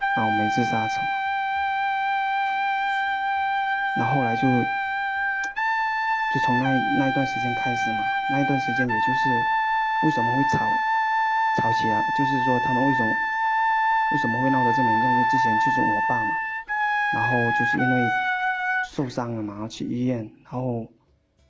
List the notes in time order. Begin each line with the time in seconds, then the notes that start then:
0.00 G5
5.55 A5
6.63 G5
8.88 A5
16.67 G#5
17.78 F#5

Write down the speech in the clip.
然后没自杀成，然后后来就，就从那那一段时间开始嘛，那一段时间也就是为什么会吵，吵起来，就是说他们为什么为什么会闹得这么严重？就之前就是我爸嘛，然后就是因为受伤了嘛，然后去医院，然后